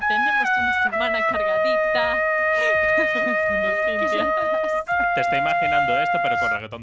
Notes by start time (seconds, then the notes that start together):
0.00 G#5
0.44 F#5
0.91 E5
1.33 D#5
4.86 F5